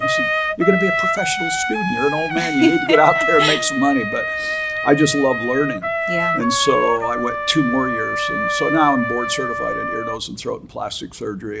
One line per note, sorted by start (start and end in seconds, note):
0.00 0.57 D#5
0.60 1.16 E5
1.16 1.73 F#5
1.73 2.30 G#5
2.30 2.88 F#5
2.92 3.47 E5
3.47 5.80 D#5
5.81 6.40 E5
6.40 6.98 C#5
7.00 10.19 D5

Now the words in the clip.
He said, "You're going to be a professional student. You're an old man. You need to get out there and make some money." But I just love learning. Yeah. And so I went two more years. And so now I'm board certified in ear, nose, and throat and plastic surgery.